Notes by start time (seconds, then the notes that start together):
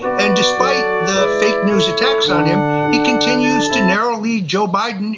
0.00 B3 F#4 B4 D5
0.56 F#3 A4
1.12 G#3 E4 B4
1.69 A3 A4 C#5
2.24 D3 D4 F#5
2.85 D4
3.42 A5
3.68 C4 E4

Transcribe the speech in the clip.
And despite the fake news attacks on him, he continues to narrow lead Joe Biden